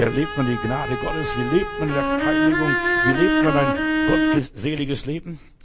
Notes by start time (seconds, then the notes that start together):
0.00 G#4
1.89 C#4
2.19 D#4
2.51 F4
3.14 D#4
3.45 C#4
3.75 D#4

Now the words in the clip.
erlebt man die Gnade Gottes, wie lebt man in der Heiligung, wie lebt man ein gottseliges Leben.